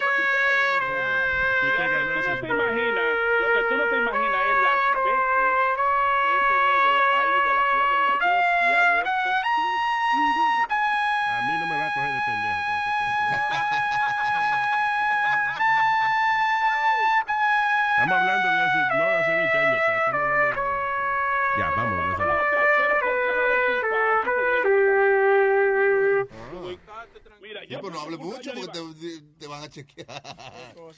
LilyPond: \new Staff \with { instrumentName = "trumpet" } { \time 4/4 \tempo 4 = 73 cis''4 c''2 ais'4~ | ais'4 cis''4 c''4 cis''4~ | cis''2 f''4 fis''8 ais''8~ | ais''4 gis''2.~ |
gis''2. a''4~ | a''4 gis''4 fis''4 e''4~ | e''8 d''8 cis''2 d''4 | b'4 a'8 b'8 g'2 | }